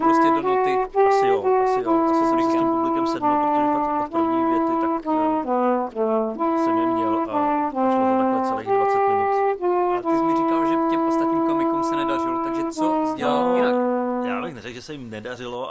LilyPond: \new Staff \with { instrumentName = "saxophone" } { \time 4/4 \tempo 4 = 132 e'4 fis'4 g'4 fis'4 | e'2. d'4~ | d'4 e'2 dis'4 | b4 a4 e'2 |
d'4 c'2 g'4~ | g'4 f'4 e'2~ | e'1 | dis'4 b2. | }